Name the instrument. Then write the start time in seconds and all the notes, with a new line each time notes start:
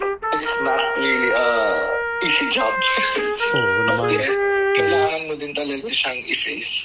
trumpet
0.00 G4
0.22 A4
0.44 A#4
2.57 C5
3.17 G#4
3.39 A#4
4.02 G#4
4.27 G4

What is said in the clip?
it's not really a easy job. Oo But naman. yeah, kailangan mo din talaga siyang i-face.